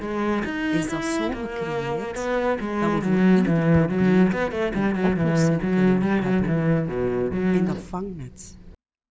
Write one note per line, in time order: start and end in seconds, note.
0.00 0.43 G#3
0.44 0.87 D#4
0.88 1.31 E4
1.33 2.15 A#3
2.15 2.58 B3
2.60 3.02 G#3
3.02 3.45 F#3
3.46 3.89 E3
3.89 4.31 F#3
4.32 4.51 B3
4.51 4.73 A3
4.74 4.95 G3
4.95 5.16 F#3
5.16 5.59 E3
5.62 6.01 F#3
6.01 6.22 G3
6.22 6.43 F#3
6.47 6.88 E3
6.88 7.31 B2
7.31 7.74 F#3